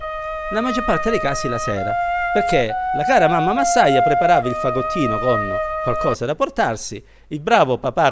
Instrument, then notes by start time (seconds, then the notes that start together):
flute
0.00 D#5
1.74 F5
2.66 F#5
3.54 F5
4.42 D#5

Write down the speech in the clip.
La maggior parte dei casi la sera perché la cara mamma massaia preparava il fagottino con qualcosa da portarsi, il bravo papà